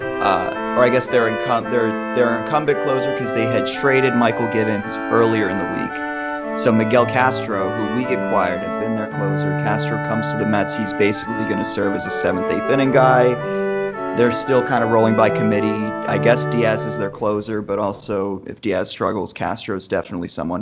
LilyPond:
<<
  \new Staff \with { instrumentName = "clarinet" } { \time 4/4 \tempo 4 = 112 c''2 d''4 c''4~ | c''4 d''4 e''4 fis''4 | g''2. fis''4 | e''2 d''4 e''4~ |
e''4 fis''2.~ | fis''8. g''16 a''4 fis''4 e''4 | d''2 e''4 fis''4 | e''4. d''2~ d''8 | }
  \new Staff \with { instrumentName = "trumpet" } { \time 4/4 g'4 a'4 b'4 a'4~ | a'4 g'2 a'4 | b'4 a'2.~ | a'8 b'8 a'8 g'8 fis'4 b'4 |
a'1~ | a'2~ a'8 d''8 cis''4 | a'4 b'4 a'4. b'8~ | b'4 a'2. | }
  \new Staff \with { instrumentName = "horn" } { \time 4/4 e'2 f'4 e'4~ | e'4 d'4 c'4 d'4~ | d'4 e'2 d'4~ | d'4 cis'4 d'2 |
cis'4 d'2.~ | d'4 e'4 d'8 a'4 g'8 | fis'4 g'4 fis'8 e'8 fis'8 d'8 | g'4. e'8 fis'2 | }
  \new Staff \with { instrumentName = "double bass" } { \time 4/4 c'4 a4 gis4 a4~ | a4 b4 c'2 | b4 cis'2 d'4 | a4 a,4 b8 a8 g4 |
a4 d2. | d'4 cis'4 d'8 fis8 a4 | d4 g4 cis'4 d'8 b8 | g8 e8 a4 d2 | }
>>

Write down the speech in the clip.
uh, or I guess their incum- their their incumbent closer because they had traded Mychal Givens earlier in the week. So Miguel Castro, who we acquired, had been their closer. Castro comes to the Mets. He's basically going to serve as a seventh, eighth inning guy. They're still kind of rolling by committee. I guess Diaz is their closer, but also if Diaz struggles, Castro is definitely someone